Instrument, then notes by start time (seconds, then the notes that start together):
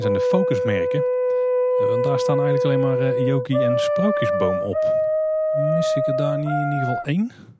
horn
0.00 B4
3.51 D5
4.72 D#5
6.45 F5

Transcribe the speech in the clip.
zijn de focusmerken. Eh, want daar staan eigenlijk alleen maar uh, Yoki en Sprookjesboom op. Mis ik er daar niet in ieder geval één?